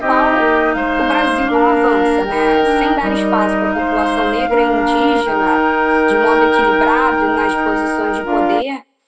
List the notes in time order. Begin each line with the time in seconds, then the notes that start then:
0.00 C4 D#4 G4 D#5
0.39 A#3
0.73 G#3 C5 F5
1.49 A#3 D4 A#4
2.25 D#3 D#4 G5
2.63 D4
2.99 G3 D#4 D#5
3.73 G#3 C5 F5
4.48 A#3 D4 A#4
5.25 D#3 D#4 G5
7.52 D#4
8.23 D4 F4 F5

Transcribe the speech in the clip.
qual o Brasil não avança, né? Sem dar espaço para a população negra e indígena de modo equilibrado e nas posições de poder,